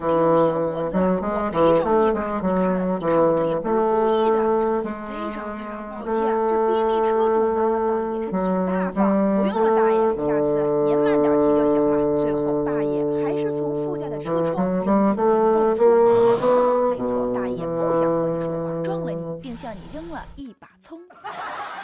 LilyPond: \new Staff \with { instrumentName = "bassoon" } { \time 4/4 \tempo 4 = 99 e4. fis8 gis8 e8 a8 gis8 | fis4 e4 a2 | gis2 a2~ | a4.~ a16 fis4 g4 a16~ |
a8. d2.~ d16~ | d2.~ d8 e8 | fis8 g8 a4 ais4 b4 | b,4 e2. | }